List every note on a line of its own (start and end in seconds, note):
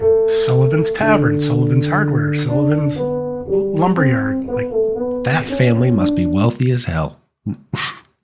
0.00 0.98 A3
0.99 2.47 D3
2.47 2.96 D4
2.96 3.45 B3
3.48 3.95 G3
3.95 4.44 C4
4.47 4.71 B3
4.71 4.95 A3
4.95 5.45 B3
5.49 5.97 C#4
5.97 6.46 D4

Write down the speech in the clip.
Sullivan's Tavern, Sullivan's Hardware, Sullivan's Lumberyard. Like, That family must be wealthy as hell.